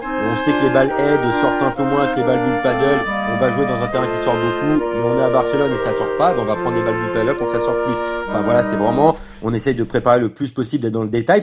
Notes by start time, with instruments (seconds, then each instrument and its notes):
0.00 bassoon C4, clarinet D#4, oboe C5, flute G#5
0.44 bassoon D4, clarinet F4
0.87 bassoon D#4, clarinet G4, oboe A#4, flute G5
1.28 bassoon D4, clarinet F4
1.74 bassoon C4, clarinet D#4, oboe C5, flute F5
2.16 bassoon A#3, clarinet D4, oboe D5
2.62 bassoon A3, clarinet C4
3.03 bassoon G3, clarinet A#3, flute D#5
3.91 bassoon A3, clarinet F4, oboe C5
4.77 bassoon A#3, oboe A#4, flute D5
5.64 bassoon D#3, clarinet G4, flute C5
6.53 bassoon F3, clarinet F4, oboe A4
7.36 bassoon A#3, oboe A#4, flute D5
8.25 bassoon G3, clarinet D#4, flute D#5